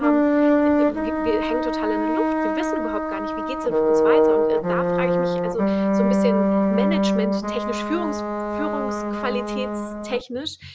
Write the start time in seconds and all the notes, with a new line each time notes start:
0.00 D4
0.93 D#4
3.69 D#3
4.62 F3
5.57 G3
7.41 G#3